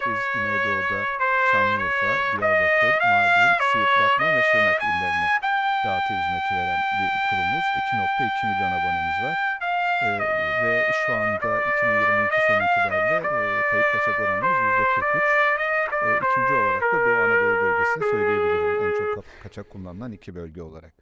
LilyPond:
\new Staff \with { instrumentName = "trumpet" } { \time 4/4 \tempo 4 = 100 cis''2 c''4 cis''4 | dis''4 f''4 cis''4 dis''4 | gis''4 g''2.~ | g''1 |
f''4 dis''2 d''4~ | d''8 dis''8 f''8 dis''8 d''2 | c''4 d''4 dis''8 d''8 c''4 | ais'2 gis'2 | }